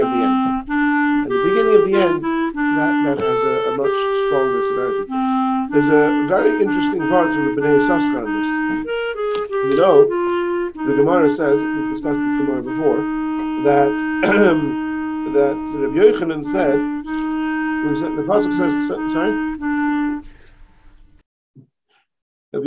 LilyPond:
\new Staff \with { instrumentName = "clarinet" } { \time 4/4 \tempo 4 = 95 c'4 d'4 g'4 f'8 e'8 | d'4 a'4 g'2 | c'4 d'4 dis'8 d'8 dis'4 | d'4 dis'4 ais'8 gis'8 g'4 |
f'4 dis'8 d'8 dis'4 d'4 | dis'1~ | dis'2 d'4 dis'4~ | dis'4 d'4 dis'4 d'4 | }